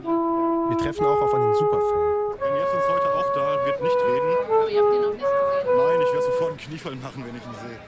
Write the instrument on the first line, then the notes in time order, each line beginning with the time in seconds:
saxophone
0.00 E4
0.94 G#4
2.38 C#5
3.78 B4
4.45 A4
4.68 G#4
5.18 C#5
5.64 B4